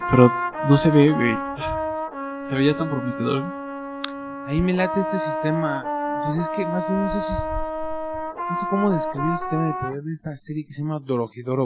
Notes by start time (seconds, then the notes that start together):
0.00 F4
0.53 D#4
1.07 C#4
1.59 D#4
2.11 C#4
4.77 D#4
5.83 D4
6.36 D#4
8.37 F4
8.89 D#4
9.16 F4
9.40 F#4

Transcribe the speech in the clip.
Pero no se ve, güey. Se veía tan prometedor. Ahí me late este sistema. Pues es que más bien no sé si. es- No sé cómo describir el sistema de poder de esta serie que se llama Dorohedoro,